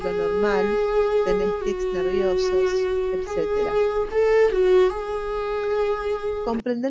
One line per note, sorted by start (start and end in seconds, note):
0.00 1.61 G#4
1.61 3.25 F#4
3.26 4.08 G#4
4.11 4.52 A4
4.52 4.90 F#4
4.90 6.54 G#4